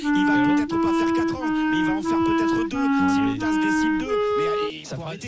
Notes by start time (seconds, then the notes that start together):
0.00 D4
0.67 E4
1.37 D#4
2.01 E4
2.69 C#4
3.36 D#4
4.04 G#4